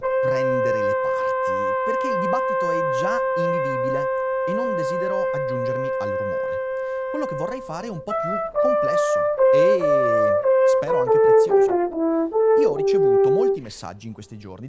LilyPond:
\new Staff \with { instrumentName = "horn" } { \time 4/4 \tempo 4 = 141 c''1~ | c''1~ | c''1~ | c''1~ |
c''2. e''4 | d''2 c''4 d''4~ | d''8 c''4 b'8 a'4 g'8 f'8 | e'4 a'4 g'2 | }